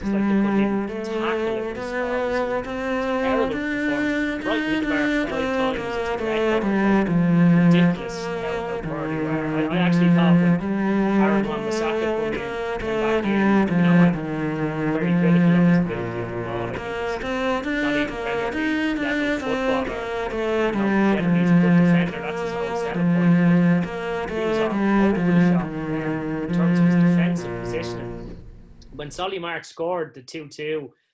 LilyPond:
\new Staff \with { instrumentName = "cello" } { \time 4/4 \tempo 4 = 68 g4 a4 b4 c'4 | d'4 dis'8 d'8 c'8 ais8 a8 g8 | f4 ais4 dis4 f4 | g4 a4 ais8 a8 g8 f8 |
dis4 f4 ais,4 ais8 c'8 | d'8 ais8 dis'8 d'8 c'8 ais8 a8 g8 | f4 ais4 f4 ais8 a8 | g8 f8 dis4 f4 ais,4 | }